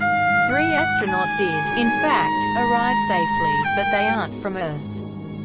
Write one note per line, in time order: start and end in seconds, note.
0.00 0.49 F5
0.49 1.02 F#5
1.05 2.08 G#5
2.08 3.64 A#5
3.64 4.15 G5